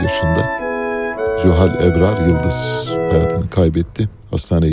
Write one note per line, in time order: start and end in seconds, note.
0.00 0.57 C#4
0.00 2.30 E4
0.00 0.58 C#5
0.00 0.59 A5
0.59 1.15 B3
0.59 1.13 G#4
0.59 1.16 G#5
1.13 1.69 A3
1.13 1.70 C#5
1.13 2.85 F#5
1.69 2.26 B3
1.69 2.58 B4
2.27 2.84 B2
2.27 2.85 D#4
2.60 2.87 A4
2.85 3.42 E3
2.85 3.42 B3
2.85 3.44 G#4
2.85 3.42 E5